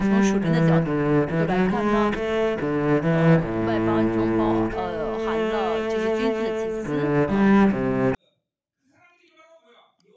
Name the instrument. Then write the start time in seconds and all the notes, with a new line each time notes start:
cello
0.00 G3
0.43 E3
0.86 D3
1.30 E3
1.48 F#3
1.70 G#3
2.15 A3
2.60 D3
3.02 E3
3.42 A2
4.71 A3
6.86 D3
7.28 G3
7.71 C3